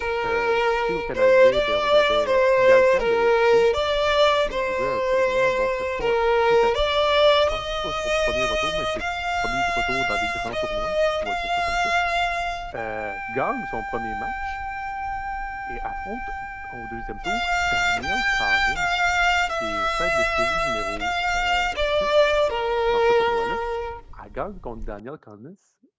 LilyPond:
\new Staff \with { instrumentName = "violin" } { \time 4/4 \tempo 4 = 80 ais'4. c''8 d''4 c''4 | ais'4 d''4 c''2 | ais'4 d''4 dis''2 | f''2 dis''4 f''4~ |
f''4 g''2.~ | g''2. f''4 | g''4 f''4 e''2 | f''4 d''4 ais'2 | }